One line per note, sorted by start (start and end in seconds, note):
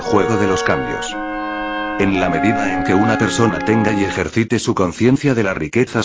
0.00 1.09 A#3
0.00 1.08 A#4
0.00 1.07 C#5
0.00 2.11 F#5
1.08 2.14 G#3
1.08 2.13 D#4
1.08 2.13 C5
2.13 4.23 C#4
2.13 3.20 C#4
2.13 4.23 G#4
2.13 2.66 F5
2.67 3.20 F#5
3.20 4.23 F3
3.20 4.23 G#5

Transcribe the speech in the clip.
juego de los cambios. En la medida en que una persona tenga y ejercite su conciencia de la riqueza